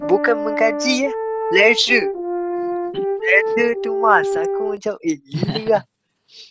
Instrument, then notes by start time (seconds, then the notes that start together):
horn
0.00 D4
1.02 A4
1.88 G4
2.14 F4
2.93 G4
3.19 A4
3.72 G4